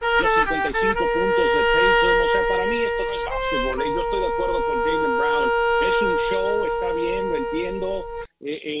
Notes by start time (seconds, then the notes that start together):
0.01 A#4
0.23 A4
0.45 G4
0.73 A4
0.94 A#4
3.29 C5
3.76 A#4